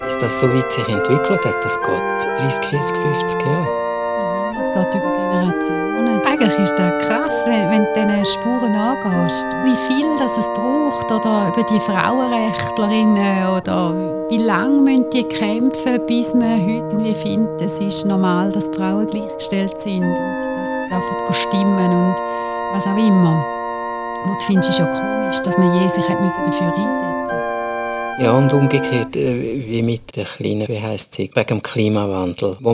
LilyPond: <<
  \new Staff \with { instrumentName = "trumpet" } { \time 4/4 \tempo 4 = 66 e''4 f''4 g''4 a''4 | ais''4 a''4 g''4 fis''4 | g''4 ais''4 a''4 ais''4~ | ais''2. g''4~ |
g''1~ | g''2 a''4 ais''4~ | ais''2. g''4 | a''2 g''2 | }
  \new Staff \with { instrumentName = "horn" } { \time 4/4 c''2 ais'4 a'4 | d''4 c''4 ais'8 c''8 d''4~ | d''2 dis''4 d''4~ | d''2. ais'4~ |
ais'1~ | ais'2 c''4 d''4~ | d''2. c''4~ | c''4 d''2 c''8 ais'8 | }
  \new Staff \with { instrumentName = "trombone" } { \time 4/4 g'4 c'8 f'4 e'8 f'4~ | f'4 dis'8 f'8 g'4 a'4 | d'4 g'2 f'4~ | f'2. dis'4~ |
dis'1~ | dis'2. f'4~ | f'2. e'4 | f'2. e'4 | }
  \new Staff \with { instrumentName = "tuba" } { \time 4/4 c'8 ais8 a4 g4 f4 | ais4 c'8 d'8 dis'4 d'4 | ais8 a8 g4 c'4 ais4~ | ais2. dis'4~ |
dis'2 dis2 | dis'4 cis'4 c'4 ais4~ | ais2. c'4 | f'8 e'8 d'8 c'8 ais4 c'4 | }
>>